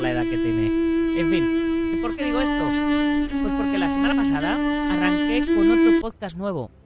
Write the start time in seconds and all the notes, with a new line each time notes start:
0.00 E4
2.18 D4
3.30 C#4
4.39 D4
5.47 E4